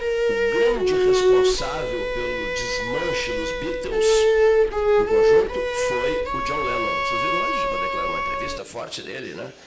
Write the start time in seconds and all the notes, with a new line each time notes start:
0.00 A#4
0.76 F#4
1.57 B4
3.91 A4
4.71 G#4
5.07 A4
5.49 B4
6.25 C#5